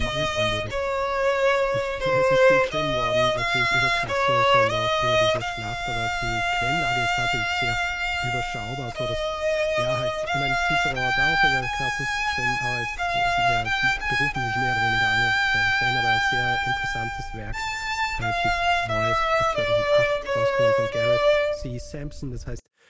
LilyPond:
\new Staff \with { instrumentName = "violin" } { \time 4/4 \tempo 4 = 89 dis''4 cis''2 c''4 | dis''4 f''4 cis''4 dis''4 | f''1~ | f''4~ f''16 dis''2 f''8.~ |
f''16 g''4 gis''2 f''8.~ | f''16 g''8 gis''8 g''2~ g''8.~ | g''2 a''4 f''4 | e''4 d''4 cis''4 d''4 | }